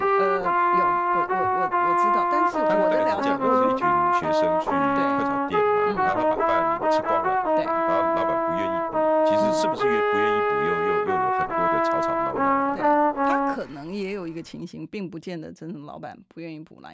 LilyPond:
\new Staff \with { instrumentName = "trombone" } { \time 4/4 \tempo 4 = 141 g'4 f'2 fis'4 | f'2 dis'4. cis'8 | c'4 f'4 dis'4 cis'4~ | cis'4 gis'4 fis'8 dis'8 e'4 |
dis'8 e'8 fis'8 dis'8 e'2~ | e'4 dis'2 gis'4~ | gis'2 fis'4 e'4~ | e'4 cis'4 d'4 cis'4 | }